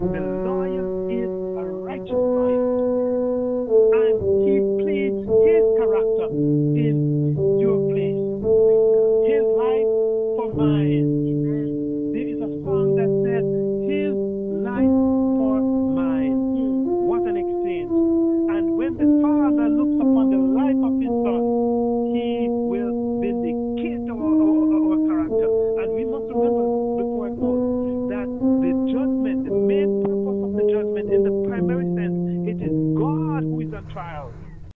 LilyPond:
\new Staff \with { instrumentName = "tuba" } { \time 4/4 \tempo 4 = 57 fis2 b4. a8 | g4 a4 d4 g4 | a2 d2 | g2 c'2 |
f'4 e'4 d'4 c'4 | ais2. dis'4 | a4 ais4 b4 c'4 | g4 gis8 g8 f4 dis4 | }